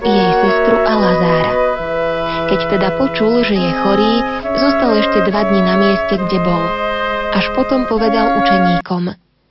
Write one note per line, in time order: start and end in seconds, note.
0.00 0.89 A#3
0.00 1.76 F#4
0.00 0.88 C#5
0.00 0.46 F#5
0.46 0.90 E5
0.90 1.78 B3
0.90 3.54 B4
0.90 1.75 D#5
1.75 3.55 E3
1.75 8.81 G#4
1.75 3.51 E5
3.53 4.42 C4
3.53 4.42 D#5
3.53 4.41 G#5
4.42 5.29 C#4
4.42 4.87 C#5
4.42 4.84 E5
4.84 5.30 C5
4.84 5.28 D#5
5.29 6.17 C#3
5.29 6.16 C#5
5.29 6.17 E5
6.16 7.97 G#3
6.16 7.93 C5
6.16 7.94 D#5
7.95 8.81 C#4
7.95 8.81 C#5
7.95 8.81 F5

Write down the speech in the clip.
jej sestru a Lazára. Keď teda počul, že je chorý, zostal ešte dva dni na mieste, kde bol. Až potom povedal učeníkom,